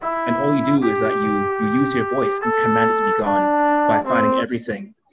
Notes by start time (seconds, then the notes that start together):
0.01 E4
0.81 G4
2.41 A4
3.24 D4
4.04 C4